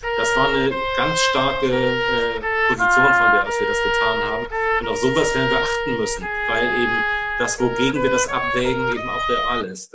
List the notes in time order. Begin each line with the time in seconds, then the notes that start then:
0.03 A#4
0.70 C5
1.71 A#4
2.41 A4
2.77 F4
3.45 A#4
4.50 A4
4.82 A#4
6.21 G#4
7.58 A#4
7.94 B4
8.27 C#5
8.63 A#4
8.95 D#5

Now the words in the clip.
Das war eine ganz starke äh, Position, von der aus wir das getan haben. Und auf sowas werden wir achten müssen, weil eben das, wogegen wir das abwägen, eben auch real ist.